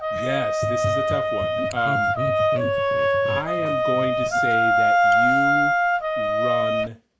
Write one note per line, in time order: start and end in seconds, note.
0.00 1.71 D#5
1.75 2.15 F5
2.15 2.58 D#5
2.58 3.43 C#5
3.44 4.30 D#5
4.30 6.00 F5
6.00 6.86 D#5